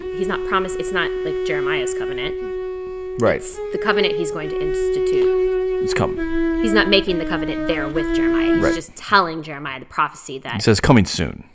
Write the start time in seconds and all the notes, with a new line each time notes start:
0.00 F#4
3.54 G#4
4.42 F#4
6.16 E4
7.08 D#4
7.94 E4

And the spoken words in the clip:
He's not promised, it's not like Jeremiah's covenant. Right. It's the covenant he's going to institute. It's coming. He's not making the covenant there with Jeremiah. He's Right. just telling Jeremiah the prophecy It that, says coming soon.